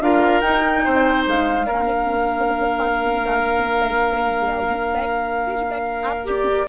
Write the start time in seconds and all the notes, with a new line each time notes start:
0.00 D4 F4 A#4 F5
0.40 D#4 G5
0.84 C4 C5
1.26 G#3 F5
1.66 A#3 D4 A#4
6.24 G4 D5